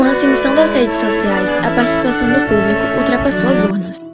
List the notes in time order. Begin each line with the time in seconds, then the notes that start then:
0.00 B3 F#4 B4 D5
0.23 A3
0.41 G#3 E4
0.85 A3 A4 C#5
1.23 B3 D4 D5
1.45 G#4
1.63 C#4 E4 A4 E5
2.06 D4 F#5
2.46 A3 C#4 E5
3.29 F#3 D4 D5